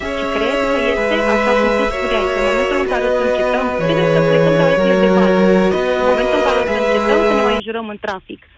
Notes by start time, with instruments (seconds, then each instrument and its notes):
0.00 cello C#4, viola G#4, violin C#5 E5
0.95 cello G#3, violin B4
1.89 cello A#3, viola F#4, violin C#5
2.86 cello B3, violin B4 D#5
3.78 cello E3, viola G#4, violin C#5
4.76 cello F#3, viola F#4, violin A#4
5.70 cello B3, violin B4 D#5
6.18 cello A#3
6.66 cello G#3, viola G#4, violin E5